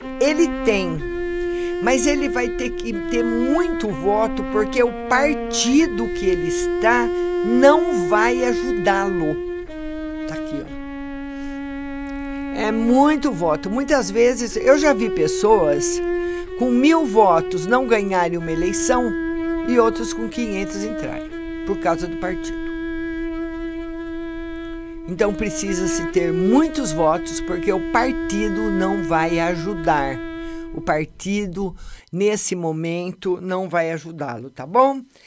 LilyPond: \new Staff \with { instrumentName = "viola" } { \time 4/4 \tempo 4 = 62 c'4 f'2 e'4 | c'4 ais4 f'2~ | f'2 dis'4 cis'4~ | cis'2. fis'4 |
f'4 fis'2 e'4~ | e'4 dis'4 e'2~ | e'2 dis'8 e'8 fis'8 dis'8 | e'1 | }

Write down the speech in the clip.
ele tem, mas ele vai ter que ter muito voto, porque o partido que ele está não vai ajudá-lo. Tá aqui, ó. É muito voto. Muitas vezes eu já vi pessoas com mil votos não ganharem uma eleição e outras com 500 entrarem, por causa do partido. Então precisa-se ter muitos votos, porque o partido não vai ajudar. O partido, nesse momento, não vai ajudá-lo, tá bom?